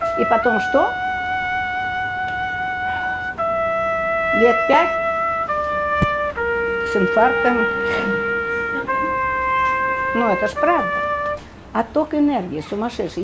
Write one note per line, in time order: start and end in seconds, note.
0.00 0.42 E5
0.42 3.37 F#5
3.37 5.47 E5
5.47 6.32 D5
6.36 8.87 A#4
8.87 10.54 C5
10.54 11.39 D5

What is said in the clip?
и потом что? Лет пять с инфарктом. Ну, это ж правда. Отток энергии сумасшедший.